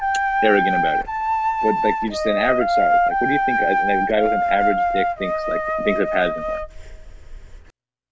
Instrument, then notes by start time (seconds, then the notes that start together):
flute
0.00 G5
1.06 A5
2.10 D#5
2.59 F5
3.09 G5
4.15 F5
5.16 D#5